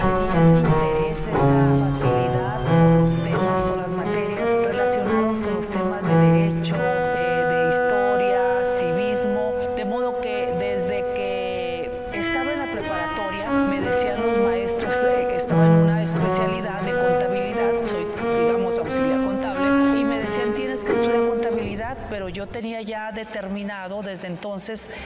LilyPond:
\new Staff \with { instrumentName = "double bass" } { \time 4/4 \tempo 4 = 89 fis8 e8 dis4 cis4 b,4 | e4 fis4 gis8 ais8 b8 a8 | gis8 fis8 e4 b2~ | b1~ |
b2 e'4 dis'4 | cis'8 b8 ais4 b4 e4 | fis4 b4 ais8 gis8 ais4 | c'4 cis'4 gis4 ais4 | }